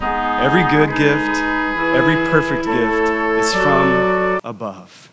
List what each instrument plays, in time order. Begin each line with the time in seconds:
0.00 bassoon G#3, clarinet B3, oboe D#4, flute G#4
0.87 clarinet D#4, oboe G#4, flute B4
1.75 bassoon E3, clarinet E4
2.65 bassoon A3, oboe A4, flute C#5
3.52 bassoon F#3, clarinet F#4, flute D5